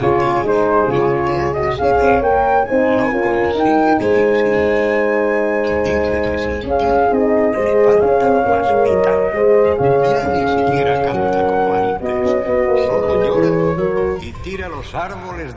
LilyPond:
<<
  \new Staff \with { instrumentName = "flute" } { \time 4/4 \tempo 4 = 135 cis''4 c''4 cis''4. dis''8 | f''4 g''4 gis''2 | g''4 gis''2.~ | gis''2. f''4 |
dis''2 f''2 | dis''2 f''2~ | f''4 fis''2 dis''4~ | dis''2 cis''2 | }
  \new Staff \with { instrumentName = "horn" } { \time 4/4 gis'1 | cis''2 c''4 ais'4~ | ais'4 c''2.~ | c''2. gis'4~ |
gis'4 c''4 cis''2~ | cis''4 c''4 cis''4 gis'4~ | gis'4 ais'2 fis'4 | b'2. ais'4 | }
  \new Staff \with { instrumentName = "horn" } { \time 4/4 f'4 dis'4 f'4. fis'8 | gis'4 ais'4 dis'4 f'4 | dis'1~ | dis'2. cis'4 |
dis'4 gis'2 cis'8 ais'8~ | ais'4 gis'2 cis'4~ | cis'2. b4 | fis'4 gis'2 fis'4 | }
  \new Staff \with { instrumentName = "tuba" } { \time 4/4 cis4 gis4 cis2 | cis'8 c'8 ais4 c'4 cis'4 | dis'4 gis2.~ | gis2. cis'4 |
c'4 gis4 cis'8 c'8 ais8 gis8 | fis4 gis4 cis4 cis'4 | cis4 fis2 b8 cis'8 | b8 ais8 gis8 fis8 e4 fis4 | }
>>